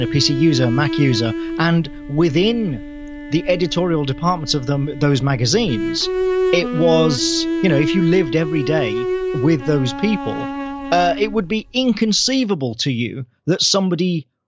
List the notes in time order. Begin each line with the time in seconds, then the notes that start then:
0.00 E4
1.79 D4
5.68 E4
6.02 F#4
6.60 B3
7.17 E4
8.39 F#4
9.58 C#4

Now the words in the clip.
know, PC user, Mac user, and within the editorial departments of them, those magazines, it was, you know, if you lived every day with those people, uh, it would be inconceivable to you that somebody